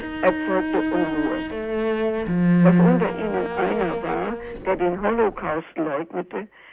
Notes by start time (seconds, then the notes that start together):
0.00 D#4
1.50 A3
2.27 F3
3.02 A#3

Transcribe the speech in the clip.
erzeugte Unruhe. Dass unter ihnen einer war, der den Holocaust leugnete,